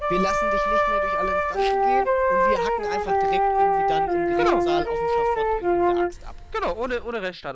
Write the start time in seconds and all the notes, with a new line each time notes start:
0.00 D5
1.53 G4
2.05 C5
2.55 A#4
2.79 G#4
3.06 G4
4.07 F4
4.85 A#4
5.35 A4
5.60 F4